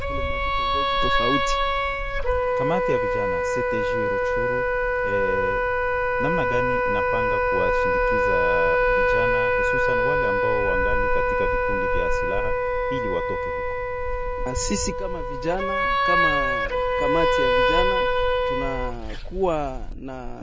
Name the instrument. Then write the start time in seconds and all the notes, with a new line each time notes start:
oboe
0.00 C#5
2.24 B4
15.58 C#5
16.70 B4